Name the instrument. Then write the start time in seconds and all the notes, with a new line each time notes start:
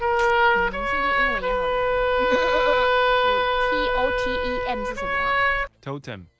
oboe
0.00 A#4
0.72 C#5
1.41 B4
4.96 C#5